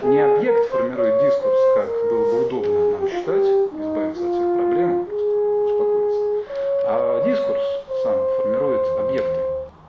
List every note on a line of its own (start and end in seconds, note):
0.01 0.45 G#4
0.45 0.68 A#4
0.70 0.93 C5
0.95 1.41 C#5
1.41 1.84 C5
1.84 2.53 A#4
2.54 2.98 G#4
2.98 3.10 G4
3.12 3.23 F4
3.24 3.70 G4
3.71 4.14 D#4
4.14 5.06 F4
5.06 6.45 G#4
6.46 7.85 C#5
7.87 9.69 C5